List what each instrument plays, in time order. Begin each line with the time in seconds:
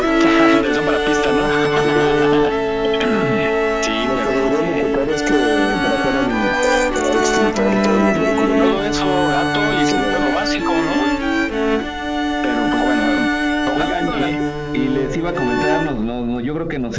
0.00 cello C#4, viola E4, violin A4 E5
0.63 viola D4, cello D4, violin F#5
1.26 cello D3
2.47 cello A3, viola C#4, violin E5
5.08 viola D4, cello D4, violin F#5
5.71 cello C#4
6.29 cello B3, violin B4 G5
6.90 cello A3, violin F#4 F#5
7.54 cello G3, violin B4 E5
8.11 cello A3, viola C#4, violin A4
8.74 cello D3, viola D4, violin F#5
9.99 cello D4
10.58 cello C#4, viola E4, violin A5
10.89 viola D4
11.20 viola E4, violin G5
11.49 cello A3, viola C#4, violin F#5
11.81 viola D4, cello D4
14.13 cello D3
15.31 cello D4, viola F#4, violin A5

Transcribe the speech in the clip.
Son para pista, ¿no? sí, Lo que deberían de checar es que trajeran extintor todos los vehículos. ¿no? todo eso, gato y Sí, sería extintor, bueno. lo básico, ¿no? Pero pues bueno, ojalá Oigan, no la- y, les iba a comentar, nos- nos- yo creo que nos